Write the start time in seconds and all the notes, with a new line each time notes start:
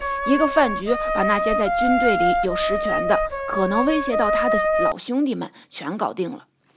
0.00 C#5
0.85 D#5
1.64 F5
2.47 D#5
3.30 C#5
4.11 D#5